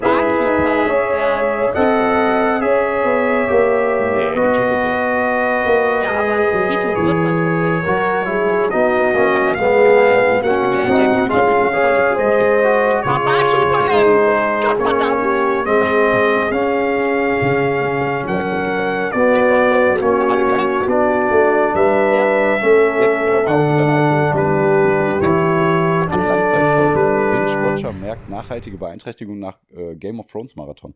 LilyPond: <<
  \new Staff \with { instrumentName = "trumpet" } { \time 4/4 \tempo 4 = 69 e''2 fis''4 e''4~ | e''4 dis''2. | cis''2 dis''4 f''4 | fis''4 f''4 dis''4 cis''4 |
c''4 cis''4 dis''4 f''4~ | f''4 fis''4 d''4 cis''4 | d''4 e''2 fis''4 | b'4 cis''4 d''4 b'4 | }
  \new Staff \with { instrumentName = "horn" } { \time 4/4 b'4 cis''4 dis''4 cis''4~ | cis''4 b'2.~ | b'4 ais'8 gis'8 fis'4 gis'4 | fis'4 gis'8 cis''8 c''4 gis'4~ |
gis'4. g'8 gis'2~ | gis'4 ais'4 fis'2~ | fis'4 b'4 a'2 | g'2 a'4. g'8 | }
  \new Staff \with { instrumentName = "trombone" } { \time 4/4 gis'2 a'4 gis'4 | g'4 fis'2 gis'4~ | gis'4 fis'8 e'8 dis'8 cis'8 b4 | cis'8 dis'8 f'8 gis'4 fis'8 f'4 |
dis'4 cis'4 c'4 cis'4~ | cis'2 b4 cis'4 | d'2 cis'4 d'4~ | d'4 e'4 d'2 | }
  \new Staff \with { instrumentName = "tuba" } { \time 4/4 e'8 dis'8 cis'4 c'4 cis'8 b8 | ais4 b4. ais8 gis8 fis8 | e4 fis4 b8 ais8 gis4 | ais8 c'8 cis'4 gis4 cis4 |
gis4 ais4 gis4 cis'4 | cis4 fis4 b4 ais4 | b8 a8 g4 a4 d4 | g4 e4 fis8 d8 g4 | }
>>